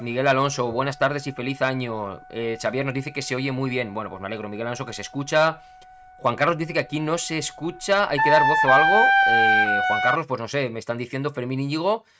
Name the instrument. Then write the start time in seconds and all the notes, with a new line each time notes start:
trumpet
0.00 F#5
8.16 A5
8.66 G5
9.65 F#5